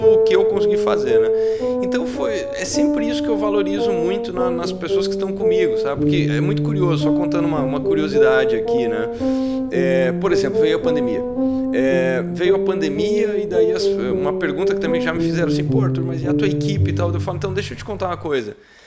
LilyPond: \new Staff \with { instrumentName = "tuba" } { \time 4/4 \tempo 4 = 111 a4 gis4 a4 b4 | cis'4 d'2 ais4 | b8 fis8 g4 a4 d4~ | d4 d'4 c'8 g8 a4 |
ais4 c'4 f4 g8 a8 | b4 c'4 f4 g4 | gis4 a8 g8 fis4 g8 b8 | e8 d8 c4 d4 g,4 | }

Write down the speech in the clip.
o que eu consegui fazer. Né? Então foi, é sempre isso que eu valorizo muito na, nas pessoas que estão comigo, sabe? Porque é muito curioso, só contando uma, uma curiosidade aqui, né? É, por exemplo, veio a pandemia. É, veio a pandemia e daí as, uma pergunta que também já me fizeram assim, pô, Arthur, mas e a tua equipe e tal? Eu falo, então deixa eu te contar uma coisa.